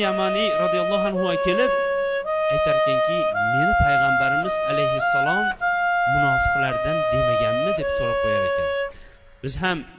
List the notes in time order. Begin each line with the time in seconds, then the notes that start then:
0.00 D#5
1.14 C#5
2.24 D#5
3.33 F5
4.43 D#5
4.99 F5
5.24 F#5
5.60 F5
6.68 D#5
7.79 C#5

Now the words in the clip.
yamaniy roziyallohu anhu kelib aytar ekanki meni payg'ambarimiz alayhissalom munofiqlardan demaganmi deb so'rab qo'yar ekan. Biz ham